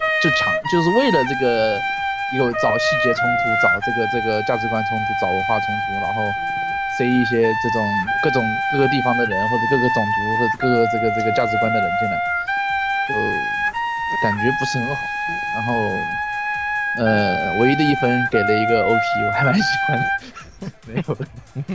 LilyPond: \new Staff \with { instrumentName = "trumpet" } { \time 4/4 \tempo 4 = 95 dis''4 ais''4 g''2 | dis''4 f''4 g''2~ | g''2.~ g''8. a''16~ | a''8. g''2 a''4~ a''16~ |
a''8. f''2. g''16~ | g''8. gis''4 ais''4 gis''4~ gis''16~ | gis''2. g''4~ | g''4 f''2 g''4 | }